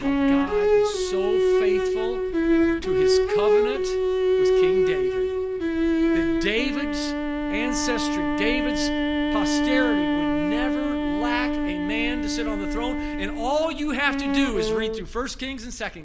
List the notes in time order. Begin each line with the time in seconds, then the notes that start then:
0.01 C#4
0.47 G#4
0.93 F#4
2.32 E4
2.83 F#4
3.27 G#4
3.74 F#4
5.60 E4
6.56 D4
14.06 C#4
14.53 A3